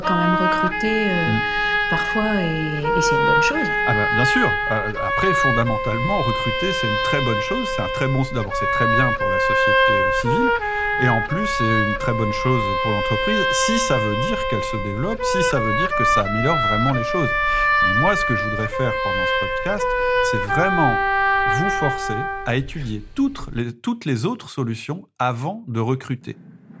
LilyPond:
\new Staff \with { instrumentName = "oboe" } { \time 4/4 \tempo 4 = 85 dis'4 gis'2. | ais'4 gis'2 cis''4 | c''1 | cis''4 c''4. ais'8 gis'4 |
cis''4 c''2.~ | c''4. b'8 cis''8 d''8 e''4 | d''2~ d''8 c''4. | b'4 g'2. | }